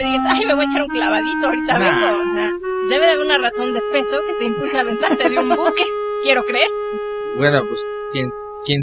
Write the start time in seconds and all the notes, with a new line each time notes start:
0.01 C4
0.41 C#4
0.86 D#4
1.74 F4
2.59 F#4
3.49 G#4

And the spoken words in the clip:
y digas, ay, me voy a echar un clavadito, ahorita Nah. vengo. O sea, debe de haber una razón de peso que te impulse a aventarte de un buque. Quiero creer. Bueno, pues, ¿quién, quién